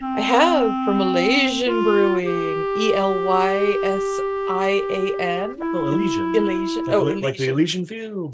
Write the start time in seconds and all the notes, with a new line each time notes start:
0.00 C4
1.65 F4
2.22 G4
5.57 E4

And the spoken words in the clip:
I have from Elysian Brewing, E L Y S I A N. Oh, Elysian. Elysian. Like, oh, the- like the Elysian Fields.